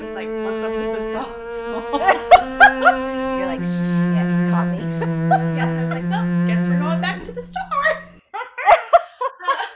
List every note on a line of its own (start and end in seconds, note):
0.00 1.19 A3
1.19 2.39 A#3
2.39 3.57 C4
3.57 4.77 F3
4.79 5.99 E3
5.99 7.19 F3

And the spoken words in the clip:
He's like, "What's up with the sauce, mom?" You're like shit. He caught me. yeah, I was like, well, guess we're going back to the store.